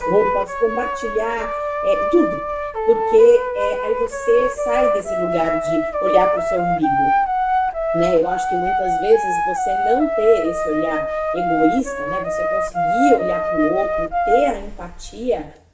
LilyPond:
\new Staff \with { instrumentName = "flute" } { \time 4/4 \tempo 4 = 132 b'4 cis''2 d''4~ | d''2 a'4 b'4~ | b'4 cis''4 d''4 e''4~ | e''4 d''4 e''8 f''8 g''4 |
fis''4 e''4 fis''2 | gis''4 fis''4 e''4 dis''4~ | dis''4 f''4 cis''4 dis''4 | f''4 dis''2 f''4 | }